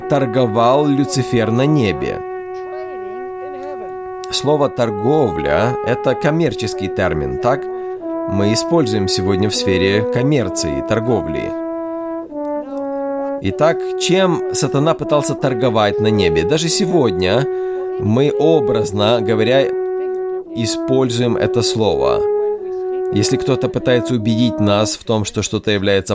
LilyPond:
\new Staff \with { instrumentName = "horn" } { \time 4/4 \tempo 4 = 77 fis'1~ | fis'2~ fis'16 gis'4.~ gis'16~ | gis'16 fis'2 e'4 fis'8.~ | fis'16 b4 e'2~ e'8 d'16~ |
d'16 cis'4 fis'2 e'8 fis'16~ | fis'16 gis'4 fis'2 gis'8.~ | gis'16 fis'2 e'8. fis'4 | gis'4 fis'4. e'8 dis'4 | }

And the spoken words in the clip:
торговал Люцифер на небе. Слово «торговля»— это коммерческий термин, так? Мы используем сегодня в сфере коммерции, торговли. Итак, чем сатана пытался торговать на небе? Даже сегодня мы образно говоря используем это слово. Если кто-то пытается убедить нас в том, что что-то является